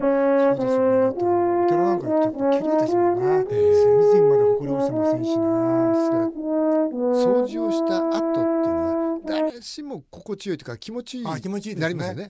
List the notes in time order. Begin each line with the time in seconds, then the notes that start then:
0.00 C#4
0.56 C4
1.16 F4
2.03 D#4
2.33 C#4
2.60 D#4
2.87 F4
3.16 F#4
3.45 G#4
4.63 C#4
4.89 D#4
5.17 E4
6.35 D#4
6.91 B3
7.48 E4
9.24 D#4